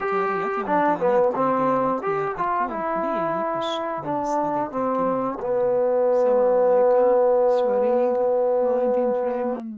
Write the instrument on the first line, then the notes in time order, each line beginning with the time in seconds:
trombone
0.00 G4
0.66 D4
0.99 B3
1.35 C4
2.02 G4
2.37 F4
2.69 E4
4.03 D4
4.70 C4
5.40 B3